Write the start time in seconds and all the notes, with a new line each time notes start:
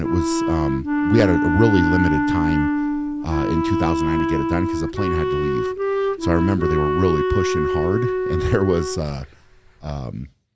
0.00 E4
0.82 D4
3.27 E4
4.93 F#4
5.75 G4
6.17 E4
6.57 F#4